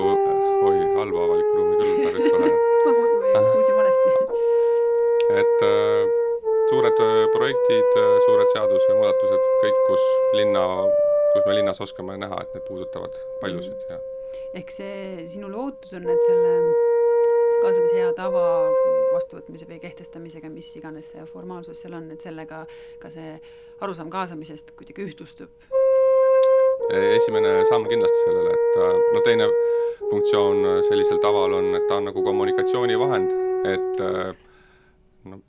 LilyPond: \new Staff \with { instrumentName = "horn" } { \time 4/4 \tempo 4 = 56 g'4 gis'4 ais'4 c''4 | ais'2 a'4 b'4 | c''2 d''4 c''4~ | c''2. ais'4~ |
ais'4 c''4 ais'2~ | ais'1 | c''4 ais'8 a'8 ais'2 | gis'2 fis'2 | }